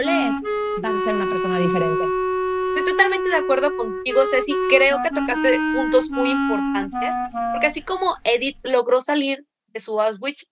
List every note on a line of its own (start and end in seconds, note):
0.00 0.41 C#4
0.41 0.81 G#4
0.81 4.06 F#4
4.07 4.46 G#4
4.46 4.87 F#4
4.87 5.07 B3
5.08 5.29 C#4
5.29 6.08 D#4
6.08 6.89 C#4
6.89 7.30 B3
7.31 7.71 A#3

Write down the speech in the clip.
lees, vas a ser una persona diferente. Estoy totalmente de acuerdo contigo, Ceci. Creo que tocaste puntos muy importantes, porque así como Edith logró salir de su Auschwitz,